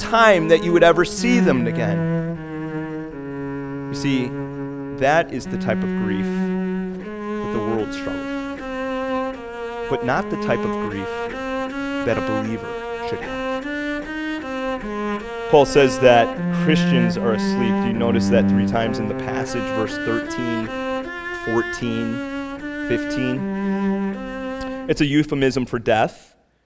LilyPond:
\new Staff \with { instrumentName = "cello" } { \time 4/4 \tempo 4 = 77 gis4. fis8 e4 dis4 | cis2. fis4~ | fis4 gis4 cis'4 c'4 | ais4 gis4 ais8 c'8 cis'8 c'8 |
ais4 c'8 d'8 dis'8 c'8 gis8 ais8 | c'4 f4 g4 g,4 | c4 c'8 d'8 e'8 c'8 f'4 | cis'4 d'4 g4 c'4 | }